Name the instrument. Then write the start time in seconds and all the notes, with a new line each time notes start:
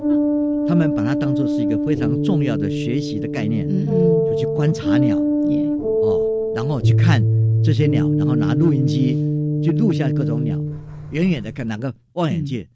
tuba
0.00 D4
1.96 D3
3.86 A3
4.82 D4
5.82 A3
6.82 A2
7.79 D3